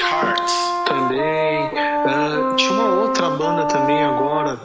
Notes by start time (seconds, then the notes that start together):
0.00 F4
1.16 D#4
1.74 D4
2.31 C4
3.40 D4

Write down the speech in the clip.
Hearts também. Uh, tinha uma outra banda também agora.